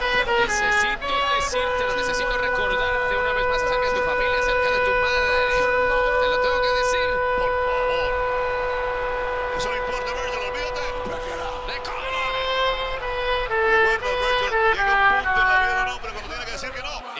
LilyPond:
\new Staff \with { instrumentName = "oboe" } { \time 4/4 \tempo 4 = 120 b'8 ais'8 gis'4 cis''4 b'4~ | b'1~ | b'1~ | b'1~ |
b'1~ | b'1 | c''2 b'4 a'4 | b'4 a'8 g'4 fis'4. | }